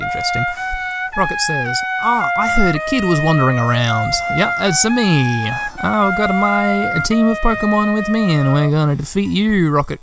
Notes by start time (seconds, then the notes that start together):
0.00 F5
0.56 F#5
1.12 G#5
1.65 F#5
2.19 F5
2.73 D#5
3.86 F5
4.65 F#5
4.88 G#5
5.76 F#5
6.01 F5
7.10 D#5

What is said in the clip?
interesting. Rocket says, Ah, I heard a kid was wandering around. Yeah, it's me. I've got my a team of Pokemon with me, and we're gonna defeat you, Rocket